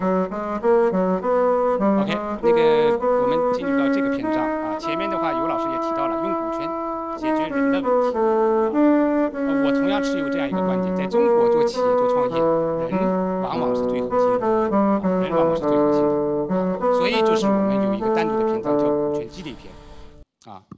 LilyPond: \new Staff \with { instrumentName = "bassoon" } { \time 4/4 \tempo 4 = 100 fis8 gis8 ais8 fis8 b4 g8 gis8 | ais4 b4 cis'4 dis'4 | e'1 | dis'8 cis'8 b8 a4 d'4 cis'8~ |
cis'4. fis4 ais4 b8~ | b8 e4 fis4 b,4 b8 | a8 g8 fis8 e8 d4. fis8 | b8 a8 g4 a4 d4 | }